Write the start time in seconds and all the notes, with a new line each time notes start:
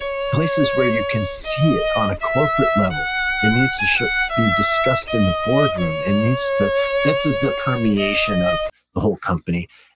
0.00 C#5
1.44 D#5
2.20 E5
2.90 F#5
3.78 G#5
3.96 F#5
4.29 E5
5.07 D#5
5.77 C#5
7.96 D#5